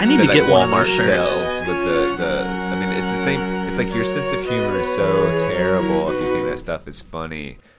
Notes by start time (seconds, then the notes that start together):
0.00 F#3 F#4 A#4 F#5
0.31 G#3 B4
0.56 A#3 C#5 A#5
0.84 F#3 A#4
1.10 B3 D#5 G#5
1.64 C#4 F4 C#5
1.92 F#5
2.16 F#3 C#4 A#4
3.90 F#4 C#5
4.45 B3 B4 D#5
4.70 C#5
4.98 E3 G#4
5.51 F#3 F#4 A#4
5.78 E4
6.04 B2 D#4 F#4 B4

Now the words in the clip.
I need that, to like, get one of Walmart those shirts. sells with the the. I mean, it's the same. It's like your sense of humor is so terrible if you think that stuff is funny.